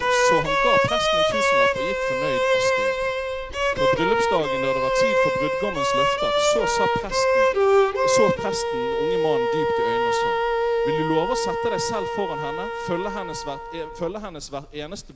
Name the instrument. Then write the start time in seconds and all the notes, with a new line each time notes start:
violin
0.00 B4
0.45 C#5
0.88 D#5
1.31 C#5
1.73 C5
3.53 C#5
3.76 C5
3.96 A#4
4.43 C5
5.74 C#5
6.17 D5
6.59 A#4
7.10 C5
7.54 G4
7.95 C5
8.36 A#4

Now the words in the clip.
så han ga presten en tusenlapp og gikk fornøyd av sted. På bryllupsdagen da det var tid for brudgommens løfter, så presten, så presten unge mannen dypt i øynene og sa vil du love å sette deg selv foran henne, følge hennes, hvert, følge hennes hvert eneste